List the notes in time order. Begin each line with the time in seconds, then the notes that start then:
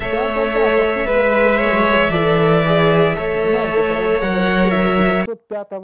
0.00 A3 A4 C#5 E5
1.04 G#3 B4
1.57 C#5
2.09 E3 A4 D5
2.65 G#4
3.16 A3 A4 C#5
4.20 F#3 A#4 F#5
4.70 E5